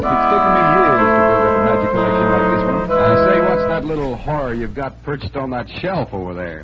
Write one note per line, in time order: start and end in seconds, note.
0.00 0.95 G#3
0.00 0.96 B3
0.00 1.92 E4
0.00 0.96 D5
0.95 1.91 A3
0.95 1.43 A3
0.95 2.87 C5
1.43 1.91 G#3
1.91 2.85 A2
1.91 2.86 F#3
1.91 2.88 D#4
2.85 3.80 E3
2.85 3.82 G#3
2.85 3.83 E4
2.85 3.83 B4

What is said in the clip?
It's taken me years to build up a magic collection like this one. Uh, say, what's that little horror you've got perched on that shelf over there?